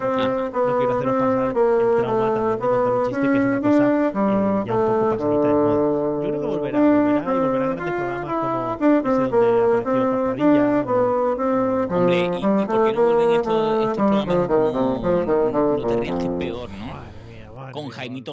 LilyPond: \new Staff \with { instrumentName = "bassoon" } { \time 4/4 \tempo 4 = 116 c'4 b4 c'4 ais4 | a4 b4 cis'4 d'4 | g4 a4 d2~ | d4 d'4 c'4 f'4 |
e'4 d'8 c'8 ais4 c'4 | d'4 b4 c'4 f4 | g8 a8 ais4 a4 g8 f8 | dis8 c8 f8 dis8 d8 ais,8 f,4 | }